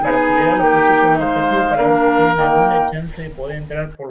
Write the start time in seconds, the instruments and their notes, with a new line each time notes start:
0.00 bassoon B3, clarinet D#4, oboe G#4, flute G#5
0.59 bassoon A#3, oboe G4, flute G5
1.19 bassoon G#3, oboe C5, flute F5
1.77 bassoon A#3, clarinet D4, oboe A#4
2.35 bassoon D#3, clarinet A#3, flute G5